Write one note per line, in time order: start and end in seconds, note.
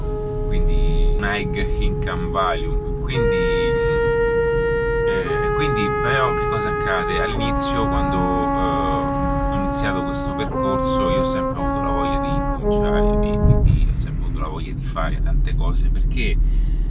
0.00 3.13 G#4
3.13 5.24 A#4
5.25 7.35 G#4
7.35 10.51 C#4
10.52 11.55 C4
11.55 12.60 C#4
12.60 13.65 G#3